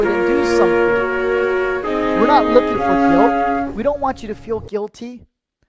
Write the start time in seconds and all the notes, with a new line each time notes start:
0.00 A#3 F4 A#4 C#5
0.97 F#4
1.83 C4 D#4 G#4 D#5
2.76 C#4 F5